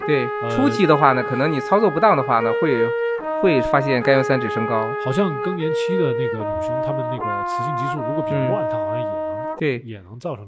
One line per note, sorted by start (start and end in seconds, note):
0.00 2.39 G#4
2.39 3.19 A#4
3.19 3.99 D#4
4.00 5.59 G#4
5.59 6.38 A#4
6.38 7.18 D#4
7.20 7.97 F4
7.97 9.57 D#4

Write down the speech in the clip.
对，呃初期的话呢，可能你操作不当的话呢，会会发现甘油三酯升高。好像更年期的那个女生，她们那个雌性激素如果比较嗯乱，它好像也能对，也能造成。